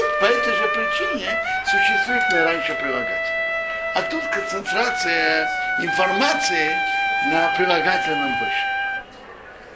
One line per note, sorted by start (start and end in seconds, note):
0.00 1.21 D5
1.25 1.44 E5
1.44 1.65 F#5
1.66 2.07 G5
2.07 2.48 F#5
2.48 4.63 E5
4.65 5.86 F#5
5.86 9.04 G5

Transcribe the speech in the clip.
по этой же причине существительное раньше прилагательное. А тут концентрация информации на прилагательном выше.